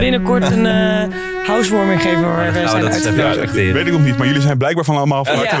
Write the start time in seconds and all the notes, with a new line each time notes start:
0.00 F#3
1.11 F#4
1.68 E4
2.25 D#4
3.37 C#4